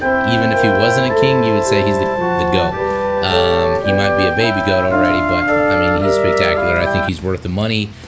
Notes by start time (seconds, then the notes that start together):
0.00 C4 E4 C5 G5
0.53 A#3
1.09 A3 A5
1.64 G3
2.17 F3 F#4
2.72 G3 G4 B4
3.28 A3 C#5
3.82 B3 D5 G5
4.35 C#4 E4 E5
4.89 D4 F4 F5
5.47 A4 D5
6.00 G3 A#4 E5
6.54 E4 F5
6.85 G5